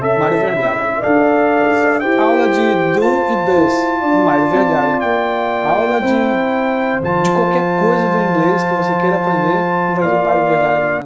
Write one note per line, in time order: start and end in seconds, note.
0.00 1.01 C#4
0.00 0.50 A4
0.00 1.00 E5
0.00 1.02 E5
0.54 1.02 E4
1.00 2.03 D4
1.00 2.02 A4
1.00 2.00 D5
1.00 2.00 F5
2.00 3.00 E4
2.00 3.02 G4
2.00 4.00 C5
2.00 3.00 G5
3.00 3.50 F4
3.00 6.01 F4
3.00 5.00 A5
3.55 4.02 E4
4.00 4.52 D4
4.00 6.00 D5
4.52 5.02 C4
5.00 6.02 A#3
5.00 7.00 G5
6.00 7.02 C4
6.00 7.01 E4
6.00 10.00 C5
7.02 10.03 F3
7.02 11.02 F4
7.02 10.01 A5
10.01 11.02 A#3
10.01 11.02 D5
10.01 11.01 F5